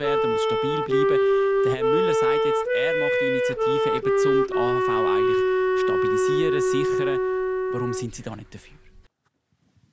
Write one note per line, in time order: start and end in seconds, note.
0.00 0.88 A4
0.88 1.77 G4
1.77 2.65 A4
2.65 3.55 B4
3.55 4.00 A4
4.02 4.47 G4
4.49 8.07 F#4